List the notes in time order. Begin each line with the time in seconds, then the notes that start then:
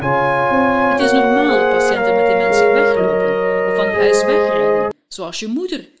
0.00 C#3 F4 C#5 G#5
0.50 C4
0.99 A#3 F#4 F#5
1.47 G#4 C5
1.96 A#4 C#5 F5
2.49 G#3
2.95 F#3 D#5
3.93 G#3 G#4 C5